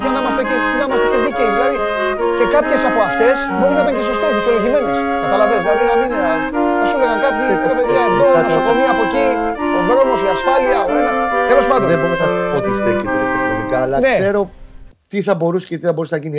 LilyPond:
<<
  \new Staff \with { instrumentName = "flute" } { \time 4/4 \tempo 4 = 138 gis'8 ais'8 c''4 cis''8 dis''8 f''4 | dis''4 cis''4 dis''4 f''8 fis''16 gis''16 | fis''8 f''8 dis''2 f''4~ | f''4 g''4 gis''4 f''4 |
g''2 ais''4 g''4~ | g''4 f''4 ais''2 | a''8 g''8 f''2 e''4 | d''2 c''2 | }
  \new Staff \with { instrumentName = "oboe" } { \time 4/4 dis'4 gis'4 ais'8 c''8 cis''4 | c''4 ais'4 gis'2 | ais'4 c''2 cis''4~ | cis''2 c''4 ais'4~ |
ais'2 d''4 c''4~ | c''2 d''4 c''4~ | c''4 d''2 c''4~ | c''4 b'4 g'2 | }
  \new Staff \with { instrumentName = "clarinet" } { \time 4/4 c'8 cis'8 dis'4 fis'4 gis'4~ | gis'8 fis'8 f'4 dis'4 cis'4~ | cis'4 gis'2.~ | gis'4 ais'4 dis'4 f'4 |
dis'2 f'2 | e'2 f'4 g'4 | f'8 g'8 a'4 g'2 | a'4 g'8 f'8 dis'2 | }
  \new Staff \with { instrumentName = "bassoon" } { \time 4/4 gis2 dis4 cis4 | gis4 ais4 c'4 cis'4 | fis4 gis2 cis'4 | c'4 ais4 c'4 d'4 |
dis'2 ais4 c'4~ | c'4 a4 d'4 e'4 | f'8 e'8 d'8 c'8 b4 c'4 | f4 g4 c2 | }
>>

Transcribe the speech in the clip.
για να είμαστε και, να είμαστε και δίκαιοι. Δηλαδή, και κάποιες από αυτές μπορεί να ήταν και σωστές, δικαιολογημένες. Καταλαβες, δηλαδή να μην. Α, Θα σου έλεγαν κάποιοι, Δεν το ρε παιδιά, ξέρω, εδώ κάτω- νοσοκομεία από εκεί, ο δρόμος, η ασφάλεια, ο ένα. Τέλος πάντων, Δεν μπορώ να σου πω ότι στέκεται ή δεν στέκει νομικά, αλλά Ναι. ξέρω τι θα μπορούσε και τι θα μπορούσε να γίνει.